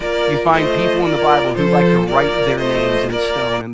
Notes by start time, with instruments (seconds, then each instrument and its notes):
0.00 cello A#3, viola F4, violin A#4 D5
0.52 cello A3, violin C5 D#5
1.02 cello A#3, violin A#4 D5
1.54 cello F3, violin A4 C5
2.07 cello A#3, violin A#4 D5
2.57 cello A3, violin C5 D#5
3.09 cello A#3, violin A#4 D5